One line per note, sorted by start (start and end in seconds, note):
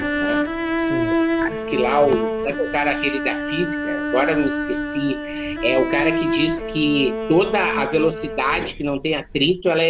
0.00 0.45 D4
0.45 1.47 E4
1.47 2.49 A3
2.52 5.56 D4
5.56 6.57 E4
6.57 8.61 A3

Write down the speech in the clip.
né? Sim. Que lá o, é o cara aquele da física, agora eu me esqueci, é o cara que diz que toda a velocidade que não tem atrito, ela é